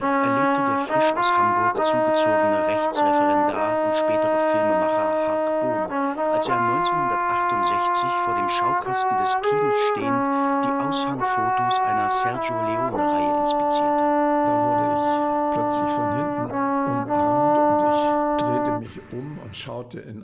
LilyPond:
\new Staff \with { instrumentName = "trombone" } { \time 4/4 \tempo 4 = 102 cis'4. dis'8 f'4 dis'4~ | dis'4 d'4 dis'2~ | dis'2 cis'8 dis'8 f'4~ | f'2. fis'4 |
gis'4 cis'2 fis'4~ | fis'4 e'4 d'2~ | d'1 | cis'4 d'2. | }